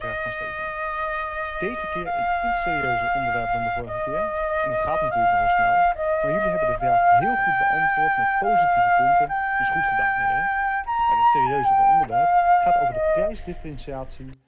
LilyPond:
\new Staff \with { instrumentName = "flute" } { \time 4/4 \tempo 4 = 144 dis''1~ | dis''4 f''2.~ | f''4~ f''16 dis''2~ dis''8.~ | dis''16 f''2 dis''4.~ dis''16~ |
dis''16 f''4 g''2~ g''8.~ | g''16 f''2 g''4.~ g''16~ | g''2 ais''4. gis''8 | g''4 f''2 dis''4 | }